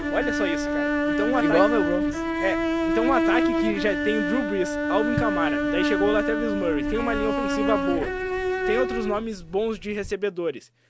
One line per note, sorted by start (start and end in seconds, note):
0.00 2.13 D4
2.13 3.74 E4
3.74 6.94 D4
6.94 8.02 C#4
8.04 9.11 F#4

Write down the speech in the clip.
Olha só isso, cara. Então um ataque Igual meu Broncos. É, então um ataque que já tem o Drew Brees, Alvin Kamara, daí chegou o Latavius Murray, tem uma linha ofensiva boa, tem outros nomes bons de recebedores,